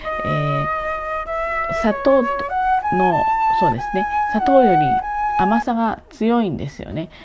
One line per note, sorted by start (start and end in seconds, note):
0.03 1.26 D#5
1.26 1.88 E5
1.89 2.49 C#5
2.49 2.80 F#5
2.82 3.11 G#5
3.11 3.74 A5
3.77 4.38 G#5
4.38 5.01 F#5
5.01 5.62 G#5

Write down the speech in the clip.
えー、砂糖のそうですね。砂糖より甘さが強いんですよね。